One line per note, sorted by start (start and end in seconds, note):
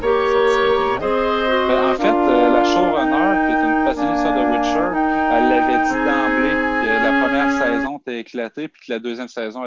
0.00 0.98 A#3
0.00 0.99 G4
0.00 0.99 A#4
0.00 1.00 C#5
0.99 1.97 C4
0.99 1.47 G#4
0.99 1.99 C5
0.99 1.97 D#5
1.47 1.96 F#4
1.97 2.94 D4
1.97 2.95 F4
1.97 5.91 A#4
1.97 2.95 F5
2.94 3.93 D#4
2.94 3.94 D#4
2.94 3.93 G5
3.94 4.90 A#3
3.94 4.90 D4
3.94 4.94 G#5
4.90 5.88 D#4
4.90 6.87 D#4
4.90 5.92 G5
5.88 6.86 C4
5.88 7.87 G#4
5.88 7.87 G#5
6.87 7.85 C#4
6.87 7.87 C#4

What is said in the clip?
satisfaire tout le monde. Ben, en fait, euh, la showrunner, qui est une passionnée de de Witcher, elle l'avait dit d'emblée que la première saison était éclatée, puis que la deuxième saison